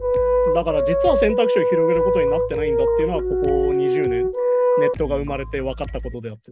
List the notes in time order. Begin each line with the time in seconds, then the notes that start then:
0.00 B4
0.66 C#5
1.27 B4
2.50 A#4
3.11 F#4
4.33 B4